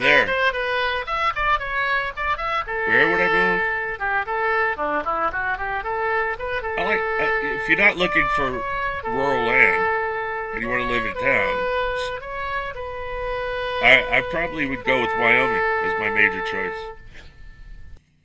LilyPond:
\new Staff \with { instrumentName = "oboe" } { \time 4/4 \tempo 4 = 113 b'8 c''8 b'4 e''8 d''8 cis''4 | d''8 e''8 a'2~ a'8 g'8 | a'4 d'8 e'8 fis'8 g'8 a'4 | b'8 a'2~ a'8 d''4 |
cis''4 a'2. | cis''4 b'2 cis''4 | b'1 | a'1 | }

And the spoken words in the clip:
there. Where would I move? I like uh, if you're not looking for rural land and you want to live in town. I I probably would go with Wyoming as my major choice.